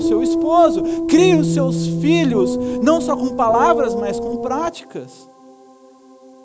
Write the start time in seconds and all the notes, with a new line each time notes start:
0.00 E4
1.15 E3
2.30 B3
3.50 A#3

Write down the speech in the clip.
seu esposo, crie os seus filhos, não só com palavras, mas com práticas.